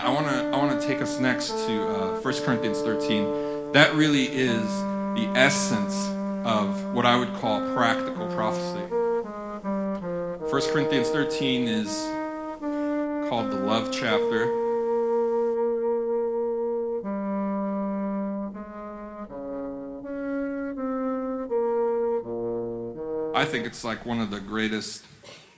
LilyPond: \new Staff \with { instrumentName = "bassoon" } { \time 4/4 \tempo 4 = 81 d'2 a4 d4~ | d2 g2~ | g2 c'4 f4 | ais8 gis8 g8 f8 dis2 |
dis'4 d'4 c'4 ais4~ | ais2. g4~ | g4 gis4 cis4 cis'4 | c'4 ais4 ais,4 dis4 | }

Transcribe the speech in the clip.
I want to I want to take us next to uh, 1 Corinthians 13. That really is the essence of what I would call practical prophecy. 1 Corinthians 13 is called the love chapter. I think it's like one of the greatest